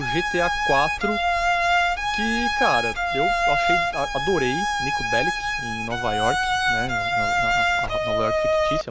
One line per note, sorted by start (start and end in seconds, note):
0.00 0.98 G#5
1.00 1.96 F5
1.96 2.95 G#5
2.95 3.93 F5
3.93 5.89 G#5
5.91 6.88 F#5
6.88 7.86 F5
7.89 8.81 D#5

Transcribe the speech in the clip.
GTA 4, que, cara, eu achei, adorei Nico Bellic em Nova York, né, a Nova York fictícia,